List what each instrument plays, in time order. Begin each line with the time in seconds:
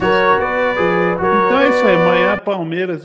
0.00 tuba F#3, trombone F#4, horn A#4, trumpet C#5
0.38 tuba B3, horn B4, trumpet D5
0.76 tuba F3, trombone G#4
1.18 tuba F#3, trombone F#4, horn A#4, trumpet C#5
1.56 tuba B3, horn B4, trumpet D5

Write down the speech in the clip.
isso. Então é isso aí. Amanhã Palmeiras